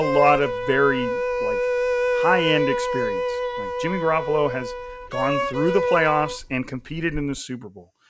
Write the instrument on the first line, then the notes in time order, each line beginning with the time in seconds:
violin
0.00 C5
0.40 B4
5.11 C#5
5.53 B4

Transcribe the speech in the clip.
lot of very like high end experience. Like Jimmy Garoppolo has gone through the playoffs and competed in the Super Bowl.